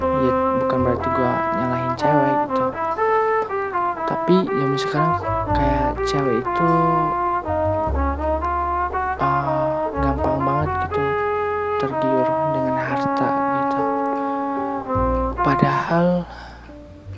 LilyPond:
\new Staff \with { instrumentName = "trombone" } { \time 4/4 \tempo 4 = 121 c'2 e'2 | d'4 c'8 e'8 a'4 g'8 f'8 | e'4 g'4 f'8 e'8 d'4 | g'4 f'2 dis'4 |
cis'8 dis'8 f'4 fis'8 f'8 dis'4 | cis'8 dis'8 f'8 fis'8 gis'2 | dis'2 cis'2~ | cis'2 c'4 f'4 | }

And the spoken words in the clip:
Ya bukan berarti gue nyalahin cewek gitu. Tapi zaman sekarang kayak cewek itu uh, gampang banget gitu tergiur dengan harta gitu. Padahal